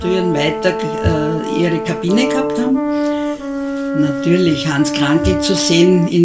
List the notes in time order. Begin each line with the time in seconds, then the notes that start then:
0.00 A3
2.05 D3
2.72 D4
3.37 C#4
4.76 D4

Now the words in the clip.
Türen weiter ihre Kabine gehabt haben. Natürlich Hans Kranke zu sehen in